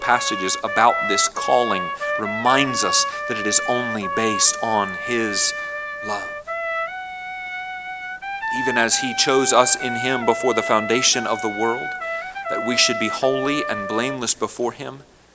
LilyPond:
\new Staff \with { instrumentName = "trumpet" } { \time 4/4 \tempo 4 = 135 cis''4. d''8 e''4 cis''4~ | cis''8 d''8 e''8 d''8 cis''4 d''4~ | d''4 cis''4 d''2~ | d''2~ d''8 e''4 fis''8~ |
fis''2~ fis''8 g''8 a''4 | g''2 fis''4 e''4~ | e''4 fis''2 e''8 fis''16 g''16 | e''4.~ e''16 d''2~ d''16 | }